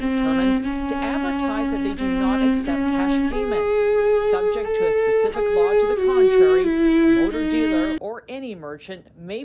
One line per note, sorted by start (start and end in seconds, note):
0.00 0.63 C4
0.63 1.96 C#4
1.97 2.64 C4
2.65 3.31 C#4
3.31 4.64 G#4
4.64 5.31 A4
5.34 5.96 G#4
5.96 6.63 F#4
6.63 7.30 E4
7.30 7.97 D#4